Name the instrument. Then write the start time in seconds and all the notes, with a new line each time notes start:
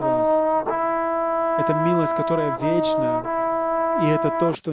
trombone
0.00 D#4
0.69 E4
2.60 D#4
3.23 E4